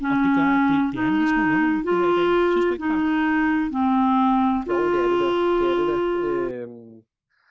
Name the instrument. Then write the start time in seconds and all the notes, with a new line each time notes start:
clarinet
0.00 C#4
0.93 D#4
1.83 F4
2.77 D#4
3.70 C4
4.65 F4